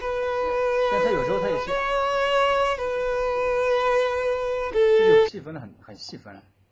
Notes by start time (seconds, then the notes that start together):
0.00 B4
1.67 C#5
2.78 B4
4.73 A4